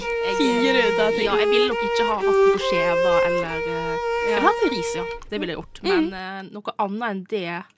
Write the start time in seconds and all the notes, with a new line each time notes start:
0.00 A#4
1.30 G#4
1.71 A#4
2.20 G4
2.59 C5
3.48 A#4